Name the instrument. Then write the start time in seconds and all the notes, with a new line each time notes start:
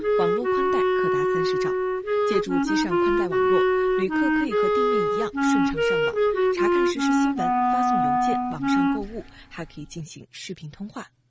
clarinet
0.00 G#4
0.41 F#4
2.03 G#4
2.45 C#4
2.64 D#4
2.87 F4
3.27 F#4
4.06 D#4
4.47 G#4
5.32 C#4
5.74 A#4
6.13 G#4
6.33 F#4
6.55 F4
6.94 C#4
7.34 B3
8.58 C#4